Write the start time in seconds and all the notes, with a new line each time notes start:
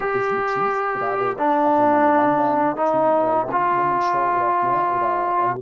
0.00 G4
1.38 D4
2.76 D#4
3.51 F4